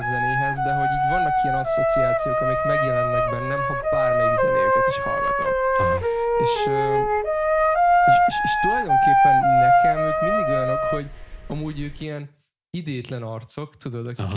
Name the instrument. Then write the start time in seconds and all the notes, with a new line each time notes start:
flute
0.00 G#5
0.55 F#5
1.64 E5
2.18 D#5
3.27 C#5
3.83 D#5
4.37 C5
4.90 C#5
5.44 C5
6.01 A#4
6.55 G#4
7.24 D#5
7.75 F5
8.30 G#5
8.88 G5
9.41 F5
9.94 D#5